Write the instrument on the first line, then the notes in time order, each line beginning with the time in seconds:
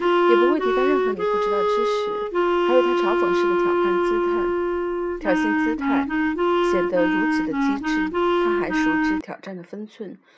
clarinet
0.00 F4
0.57 F#4
1.16 G#4
2.31 F4
5.21 D#4
5.77 C#4
6.06 D#4
6.35 F4
6.92 D#4
7.48 C#4
7.80 D#4
8.11 F4
8.66 D#4